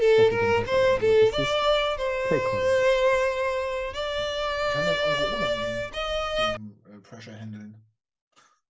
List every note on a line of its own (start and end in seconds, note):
0.00 0.30 A4
0.30 0.63 A#4
0.66 0.99 C5
1.01 1.32 A4
1.32 1.97 D5
1.97 3.93 C5
3.93 5.91 D5
5.93 6.57 D#5